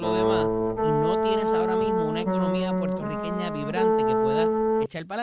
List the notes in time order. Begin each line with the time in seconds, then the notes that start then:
0.00 A2
0.76 A3
2.25 F#3
2.99 G#3
3.74 A3